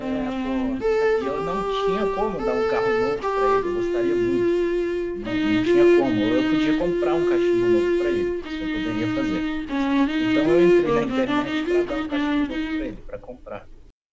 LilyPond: \new Staff \with { instrumentName = "viola" } { \time 4/4 \tempo 4 = 149 c'2 a'4 g'4~ | g'2 a'2 | g'4 f'2.~ | f'4 dis'4 f'4 dis'4~ |
dis'4 f'2.~ | f'4 dis'2. | cis'4 dis'4 f'4 ais8 c'8 | d'8 dis'8 f'8 dis'8 d'4 dis'4 | }